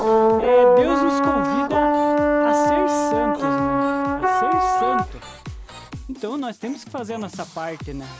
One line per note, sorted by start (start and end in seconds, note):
0.00 0.42 A3
0.43 0.85 B3
0.85 1.70 C#4
1.72 3.39 D4
3.39 4.22 C#4
4.22 5.06 F#4